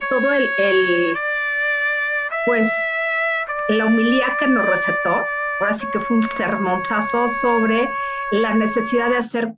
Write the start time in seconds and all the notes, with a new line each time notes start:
0.00 C#5
1.14 D5
2.31 E5
3.47 D5
5.80 C#5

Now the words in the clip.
todo el, el, pues la humilía que nos recetó, ahora sí que fue un sermonzazo sobre la necesidad de hacer